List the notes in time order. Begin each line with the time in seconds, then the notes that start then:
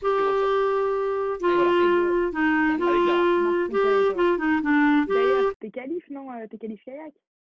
0.01 G4
1.40 F4
2.32 D#4
2.78 F4
3.70 G4
4.15 F4
4.38 D#4
4.62 D4
5.06 G4